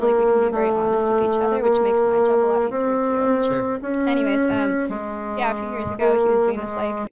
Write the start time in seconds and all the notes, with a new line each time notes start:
0.00 A#3
0.51 A3
1.61 A#3
2.70 C4
3.82 C#4
4.89 G#3
5.99 A#3
6.56 G#3